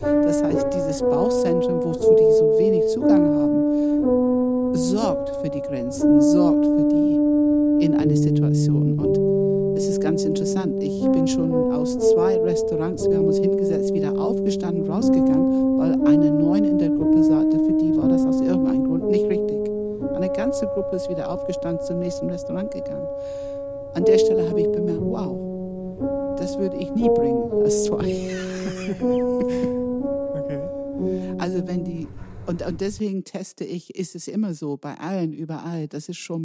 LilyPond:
\new Staff \with { instrumentName = "tuba" } { \time 4/4 \tempo 4 = 60 d'8 cis'8 b4 a4 d'4 | b4 cis'4 d'2 | d4 g2 c'8 b8 | a4 g2 c'4 |
d'4 dis'4 c'4 gis4 | cis'1 | a8 gis8 fis4 cis'4 ais8 gis8 | fis4 b4 cis'4 fis4 | }